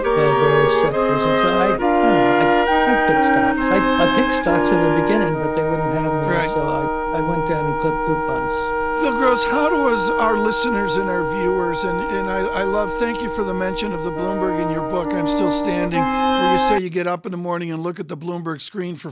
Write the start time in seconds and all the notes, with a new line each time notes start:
0.00 A#3 G4 A#4 C#5
0.46 G#4
0.90 C4 G#4 C5 D#5
1.78 D4 F4 A#4 F5
2.65 D#4 G5
3.12 C#4
3.55 C4 C5 G#5
4.43 D4 F4 A#4
5.31 D#4 G5
7.06 D#3
14.14 D#4
15.02 D4
15.91 C4 C5 G#5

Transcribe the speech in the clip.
uh, various sectors. And so I, I don't know. I, I'd pick stocks. I, I picked stocks in the beginning, but they wouldn't have me. Right. So I I went down and clipped coupons. Bill Gross, how do us, our listeners and our viewers, and, and I, I love, thank you for the mention of the Bloomberg in your book, I'm Still Standing, where you say you get up in the morning and look at the Bloomberg screen for